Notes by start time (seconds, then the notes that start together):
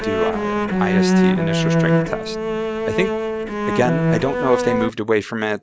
0.00 A3
0.33 G#3
0.70 F#3
1.36 E3
2.07 A3
3.49 G#3
3.85 E3
4.20 B3